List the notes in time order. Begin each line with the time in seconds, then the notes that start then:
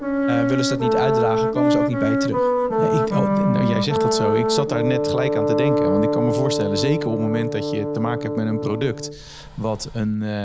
0.00 C#4
0.78 A3
1.53 D4
1.91 C#4
2.31 B3
2.69 A3
3.09 G3
3.88 A3
4.66 D3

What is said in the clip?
willen ze dat niet uitdragen, komen ze ook niet bij je terug. Nee, ik, oh, nou, jij zegt dat zo. Ik zat daar net gelijk aan te denken. Want ik kan me voorstellen, zeker op het moment dat je te maken hebt met een product. wat een,